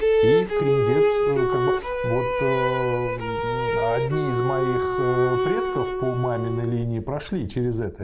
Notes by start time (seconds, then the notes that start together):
0.00 A4
0.49 G#4
1.36 F#4
1.81 B4
3.19 A#4
4.10 F#4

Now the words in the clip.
и Криндец, э, как бы, вот э, одни из моих э, предков по маминой линии прошли через это.